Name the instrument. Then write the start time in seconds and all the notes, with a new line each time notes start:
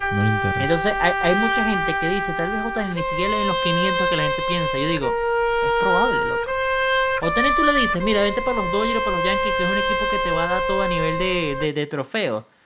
oboe
0.00 G4
2.95 C5
5.01 A#4
6.46 C5
7.22 D5
7.99 C5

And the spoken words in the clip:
no le interesa. Entonces, hay, hay mucha gente que dice, tal vez Otani ni siquiera en los 500 que la gente piensa. Yo digo, es probable, loco. Otani tú le dices, mira, vente para los Dodgers o para los Yankees, que es un equipo que te va a dar todo a nivel de, de, de trofeo.